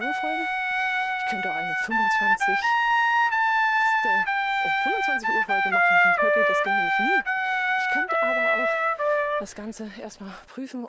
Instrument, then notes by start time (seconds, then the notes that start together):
trumpet
0.00 F#5
1.89 A5
2.39 G5
2.62 A#5
3.31 A5
4.26 G5
5.22 A5
5.48 G5
5.71 F5
6.17 D5
6.65 G5
7.25 F#5
8.07 E5
8.98 D5